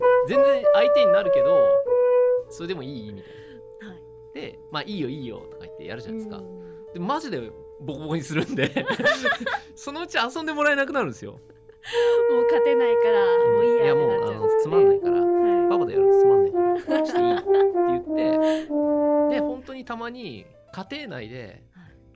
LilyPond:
\new Staff \with { instrumentName = "horn" } { \time 4/4 \tempo 4 = 98 b'8 cis''8 d''4 cis''4 b'4 | a'1~ | a'1~ | a'1~ |
a'2.~ a'8 ais'8~ | ais'2.~ ais'8 a'8 | g'8 f'4. g'4 f'8 dis'8 | f'8 g'8 f'8 dis'4 d'4. | }